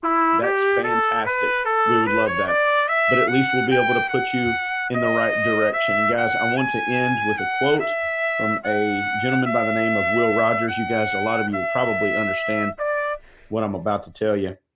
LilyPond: \new Staff \with { instrumentName = "trumpet" } { \time 4/4 \tempo 4 = 146 e'4 g'4 a'4 b'4 | a'4 b'8 cis''8 d''4 e''4 | fis''4 g''4 fis''2 | dis''2 e''4 fis''4 |
gis''2 fis''4 e''4~ | e''4 fis''2 e''4~ | e''2 fis''2 | e''2. d''4 | }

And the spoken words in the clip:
that's fantastic. We would love that. But at least we'll be able to put you in the right direction. And guys, I want to end with a quote from a gentleman by the name of Will Rogers. You guys, a lot of you will probably understand what I'm about to tell you